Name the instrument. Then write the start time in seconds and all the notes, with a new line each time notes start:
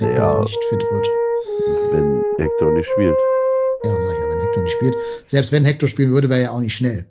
horn
0.00 A4
0.52 A#4
1.45 G#4
2.42 A#4
2.86 C5
3.80 A#4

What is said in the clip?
Hector ja, nicht fit wird. Wenn Hector nicht spielt. Ja, sag ich ja, wenn Hector nicht spielt. Selbst wenn Hector spielen würde, wäre er ja auch nicht schnell.